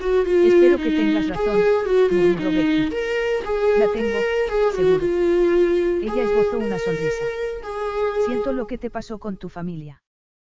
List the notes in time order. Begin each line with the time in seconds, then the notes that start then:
0.00 F#4
0.25 F4
0.77 D#4
1.34 G#4
1.85 F#4
2.09 F4
2.38 D#4
2.91 A#4
3.44 G#4
3.97 A#4
4.48 G#4
4.73 F#4
4.99 F4
6.07 G#4
6.60 A#4
7.62 G#4